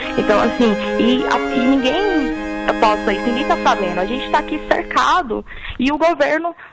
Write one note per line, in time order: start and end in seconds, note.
0.00 0.56 C4
0.00 0.59 D#4
0.00 0.58 D#5
0.00 1.17 G#5
0.56 1.14 G#3
0.56 1.73 G#4
0.56 1.16 C5
1.18 1.76 C#4
1.18 1.47 C#5
1.18 1.77 F5
1.48 1.76 C5
1.73 4.94 D#4
1.73 2.34 D#4
1.73 2.34 A#4
1.73 2.31 G5
2.31 4.97 G#3
2.31 4.97 C5
2.31 4.93 G#5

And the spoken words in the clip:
Então, assim, e, a, e ninguém posta isso, ninguém está sabendo. A gente está aqui cercado e o governo